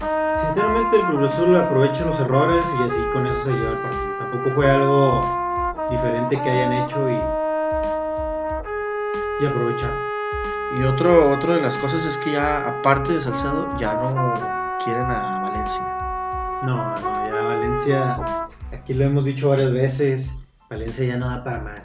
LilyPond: \new Staff \with { instrumentName = "trombone" } { \time 4/4 \tempo 4 = 104 dis'4 f'4 dis'2 | f'4 gis'4 g'2 | f'2 dis'4 d'4 | dis'2. gis'4~ |
gis'1~ | gis'2. cis'4 | dis'8 f'8 fis'2.~ | fis'4 e'8 fis'8 gis'4 fis'8 e'8 | }